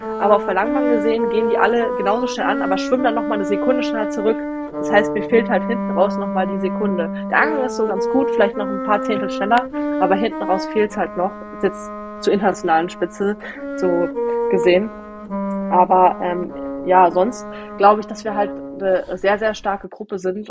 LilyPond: \new Staff \with { instrumentName = "bassoon" } { \time 4/4 \tempo 4 = 102 a4 d'4 ais4 b4 | cis'4 d'2. | d4 g2.~ | g8 a4 ais4 c'4.~ |
c'8 d'4 dis'4 gis4.~ | gis2. cis'4 | ais4 gis4 g4 gis4 | cis4 gis2 cis4 | }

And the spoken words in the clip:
Aber auf der Langbahn gesehen gehen die alle genauso schnell an, aber schwimmen dann nochmal eine Sekunde schneller zurück. Das heißt, mir fehlt halt hinten raus nochmal die Sekunde. Der Angang ist so ganz gut, vielleicht noch ein paar Zehntel schneller, aber hinten raus fehlt es halt noch. Ist jetzt zur internationalen Spitze so gesehen. Aber ähm, ja, sonst glaube ich, dass wir halt eine sehr, sehr starke Gruppe sind